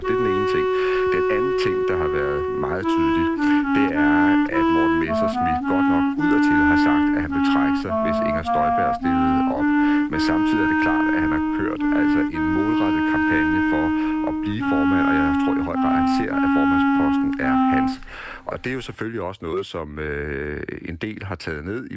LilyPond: \new Staff \with { instrumentName = "clarinet" } { \time 4/4 \tempo 4 = 107 fis'1~ | fis'4 e'4 d'8 cis'8 d'4 | e'4 a8 b8 cis'4 d'4~ | d'4 cis'4 a4 ais4 |
c'4 d'4 dis'2~ | dis'4 d'4 dis'2~ | dis'2 cis'2 | c'4 cis'2 c'4 | }